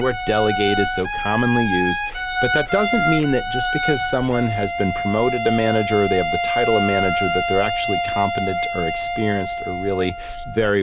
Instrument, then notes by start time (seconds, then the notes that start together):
violin
0.00 F#5
1.04 G#5
2.14 F#5
2.68 F5
3.23 F#5
4.31 F5